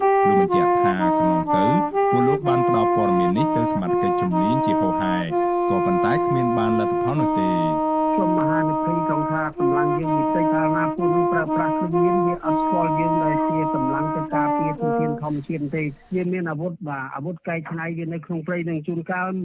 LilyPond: \new Staff \with { instrumentName = "saxophone" } { \time 4/4 \tempo 4 = 126 g'4 f'4 dis'4 d'4 | g'4 f'2 dis'4 | f'4 dis'2 f'4~ | f'2. dis'4~ |
dis'1 | f'4 dis'2 f'4 | dis'4 f'4 dis'2~ | dis'2 d'4 ais4 | }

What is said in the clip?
លោកបញ្ជាក់ថាក្នុងទៅពួកលោកបានផ្ដល់ព័ត៌មាននេះទៅសមាជិកជំនាញជាហោហែក៏ប៉ុន្តែគ្មានបានលទ្ធផលនោះទេខ្ញុំមហានិភ័យត្រង់ថាកម្លាំងយើងវិតិកាលណាពួកនឹងប្រើប្រាស់គ្រឿងញៀនវាអត់ស្គាល់យើងដែលជាកម្លាំងទៅការពារធនធានធម្មជាតិទេវាមានអាវុធបាទអាវុធកែច្នៃវានៅក្នុងព្រៃនឹងជួនកាល